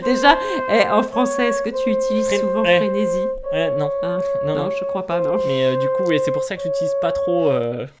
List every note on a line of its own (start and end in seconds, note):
0.01 1.11 C5
1.11 1.67 C#5
1.71 3.40 C5
3.42 5.09 C#5
5.09 6.50 C5
6.54 7.64 C#5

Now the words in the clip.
Déjà, eh, en français, est-ce que tu utilises Fré- souvent ouais. frénésie Ouais, non, Hein non, non. je crois pas, non. Mais euh, du coup, ouais, c'est pour ça que j'utilise pas trop. euh.